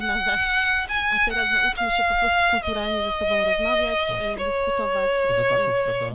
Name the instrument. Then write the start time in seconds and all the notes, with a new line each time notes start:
violin
0.00 F#5
0.88 G#5
1.30 F#5
1.76 F5
2.62 D#5
4.38 C#5